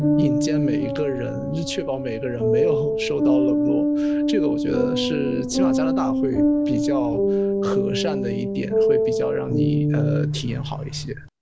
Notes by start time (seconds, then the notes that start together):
0.00 D4
0.79 C#4
2.38 A3
3.17 D4
4.73 B3
5.54 C4
6.35 D4
7.12 G3
8.69 A3
9.50 D3